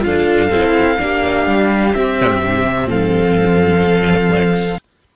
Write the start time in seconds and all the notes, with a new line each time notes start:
0.00 D4 F4 A4 F5
0.49 C4 E4
0.98 A#3 D4 G4
1.46 G3
1.92 C4 E5
2.42 C3
2.87 F3 A4 F5